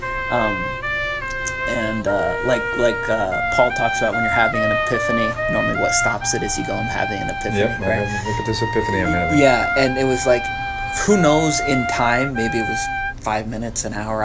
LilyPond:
\new Staff \with { instrumentName = "trumpet" } { \time 4/4 \tempo 4 = 146 c''2 d''4 c''4~ | c''4 ais'2. | f''4 g''4 f''4 dis''4 | d''4 dis''4 f''4 g''4~ |
g''2. gis''4 | ais''2 f''2 | g''2. f''4~ | f''2 g''2 | }